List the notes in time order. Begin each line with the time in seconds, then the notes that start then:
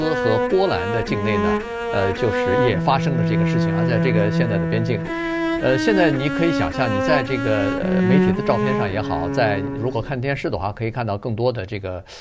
0.00 B3
0.50 A#3
1.07 G#3
1.61 A#3
2.16 B3
2.71 E3
5.07 E4
5.60 D#4
6.16 C#4
6.72 C4
7.26 C#4
7.81 F#3
8.34 G#3
8.90 C#3